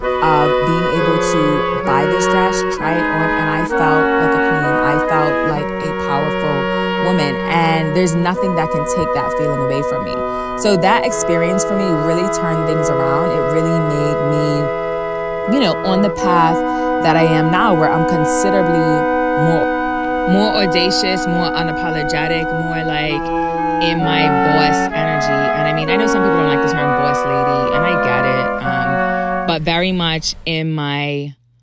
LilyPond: <<
  \new Staff \with { instrumentName = "flute" } { \time 4/4 \tempo 4 = 65 dis''4 cis''2 b'4 | cis''4 dis''4 cis''2~ | cis''4 dis''2~ dis''8 e''8~ | e''1~ |
e''4. fis''2~ fis''8~ | fis''1~ | fis''4 gis''4 fis''4 e''4 | cis''4 d''2 cis''4 | }
  \new Staff \with { instrumentName = "oboe" } { \time 4/4 b'2 ais'4 gis'4 | fis'4. gis'8 ais'2~ | ais'4 b'2.~ | b'1~ |
b'1~ | b'1~ | b'2 a'4 gis'4 | fis'2 f'4 fis'4 | }
  \new Staff \with { instrumentName = "clarinet" } { \time 4/4 fis'4 gis'4 fis'4 dis'4 | cis'4 dis'8 e'8 fis'2~ | fis'1 | gis'1~ |
gis'4. dis'2~ dis'8~ | dis'1~ | dis'4 e'8 dis'8 cis'4 b4 | cis'4 b4 gis4 ais4 | }
  \new Staff \with { instrumentName = "bassoon" } { \time 4/4 b4 f4 fis4 gis4 | ais4 b4 fis2~ | fis4 b2 b,4 | e1~ |
e8. e'16 e8 b2~ b8~ | b1~ | b4 e4 fis4 gis4 | ais4 b2 fis4 | }
>>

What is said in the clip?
of being able to buy this dress, try it on, and I felt like a queen. I felt like a powerful woman. And there's nothing that can take that feeling away from me. So that experience for me really turned things around. It really made me, you know, on the path that I am now, where I'm considerably more more audacious, more unapologetic, more like in my boss energy. And I mean, I know some people don't like the term boss lady, and I get it. Um, but very much in my